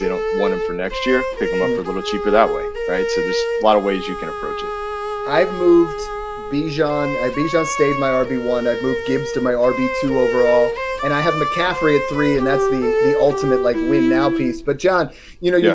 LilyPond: \new Staff \with { instrumentName = "viola" } { \time 4/4 \tempo 4 = 131 a'2 c''4 ais'4 | gis'2 ais'2 | gis'1~ | gis'2. c''4 |
cis''2 ais'2~ | ais'4 c''4 ais'4. c''8 | d''4. c''4 b'8 g'4 | a'4 g'4 e'2 | }